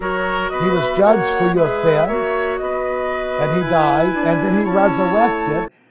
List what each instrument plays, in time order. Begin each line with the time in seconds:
0.00 bassoon F#3, clarinet F#4, oboe A#4, flute C#5
0.49 bassoon B3, oboe B4, flute D#5
0.76 flute E5
1.03 bassoon A#3, oboe C#5, flute F#5
1.53 bassoon G#3, oboe B4, flute E5
1.59 clarinet G#4
2.07 bassoon A#3, clarinet F#4, oboe C#5
2.57 bassoon B3, oboe B4, flute D#5
3.60 bassoon E4, clarinet E4, flute G#5
4.14 bassoon D4
4.63 bassoon C#4, oboe C#5, flute A5
5.14 bassoon A3